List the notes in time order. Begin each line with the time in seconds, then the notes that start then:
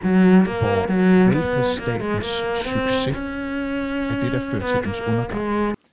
0.03 F#3
0.45 A#3
0.88 F#3
1.33 B3
1.79 A#3
2.00 G#3
2.21 A#3
2.64 C4
3.13 C#4
4.61 B3
4.84 A#3
5.32 G#3